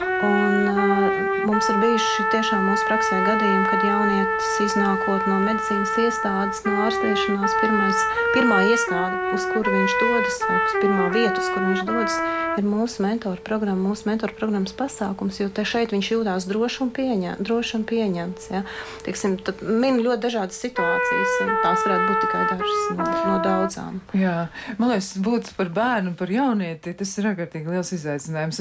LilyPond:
\new Staff \with { instrumentName = "trumpet" } { \time 4/4 \tempo 4 = 81 fis'4 g'4 a'2~ | a'1~ | a'4 g'4 a'4 ais'4 | fis'4 b'4 a'8 g'8 fis'4 |
e'4 a'2.~ | a'1~ | a'1 | b'4 a'4. gis'8 e'4 | }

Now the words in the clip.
Un, uh, mums ir bijuši tiešām mūsu praksē gadījumi, kad jaunietis iznākot no medicīnas iestādes, no ārstēšanās, pirmais, pirmā iestāde, uz kuru viņš dodas, vai uz pirmā vietu, uz kuru viņš dodas, ir mūsu mentoru programma, mūsu mentoru programmas pasākums, jo te šeit viņš jūtās droši un, pieņem, droši un pieņemts. Ja. Tiksim, min ļoti dažādas situācijas, un tās varētu būt tikai dažas no, no daudzām. Jā, man liekas, būt par bērnu, par jaunieti, tas ir ārkārtīgi liels izaicinājums.